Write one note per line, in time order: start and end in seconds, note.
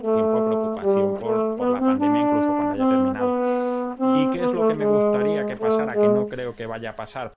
0.00 0.79 A3
0.79 1.18 G3
1.21 1.58 A3
1.58 1.78 B3
1.78 1.97 C4
1.97 2.76 D4
2.76 3.15 C4
3.15 3.94 B3
3.97 4.36 C4
4.37 4.55 B3
4.55 4.75 A3
4.75 5.54 G#3
5.57 5.90 A3
5.90 6.30 G#3